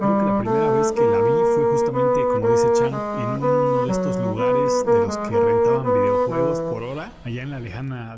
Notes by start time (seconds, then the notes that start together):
0.00 G3
0.44 A3
0.95 A#3
1.92 B3
2.41 A#3
2.90 G#3
3.39 B3
3.87 F#3
4.35 B3
4.85 A#3
5.06 G#3
5.31 A#3
5.83 B3
6.28 E3